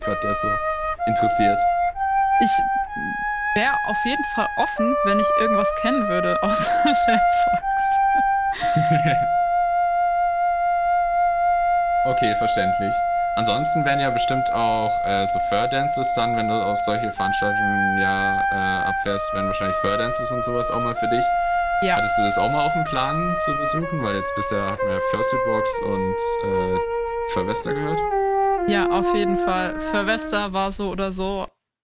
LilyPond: \new Staff \with { instrumentName = "flute" } { \time 4/4 \tempo 4 = 63 dis''4 f''4 g''4 gis''4~ | gis''4 d''4 dis''4 f''4 | g''4 f''2.~ | f''1~ |
f''2 g''2 | dis''2 f''2 | dis''4 cis''4 c''4 ais'4~ | ais'4 gis'8 g'8 f'4 dis'4 | }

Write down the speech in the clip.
gerade so interessiert. Ich wäre auf jeden Fall offen, wenn ich irgendwas kennen würde, außer Labfox. okay, verständlich. Ansonsten werden ja bestimmt auch äh, so Fur-Dances dann, wenn du auf solche Veranstaltungen ja äh, abfährst, werden wahrscheinlich Fur-Dances und sowas auch mal für dich. Ja. Hattest du das auch mal auf dem Plan zu besuchen? Weil jetzt bisher hat man ja First Box und äh, Verwester gehört. Ja, auf jeden Fall. Verwester war so oder so